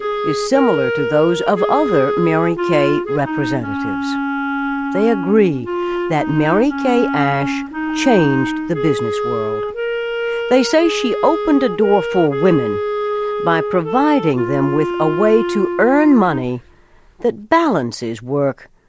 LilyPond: \new Staff \with { instrumentName = "clarinet" } { \time 4/4 \tempo 4 = 117 gis'4 ais'2 gis'4~ | gis'4 f'4 gis'16 dis'8. cis'4~ | cis'2. f'4 | dis'4 cis'2 dis'4~ |
dis'4 gis'2 ais'4~ | ais'4 gis'2 ais'4 | gis'2. a'4 | f'2.~ f'8. dis'16 | }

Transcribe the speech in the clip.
is similar to those of other Mary Kay representatives. They agree that Mary Kay Ash changed the business world. They say she opened a door for women by providing them with a way to earn money that balances work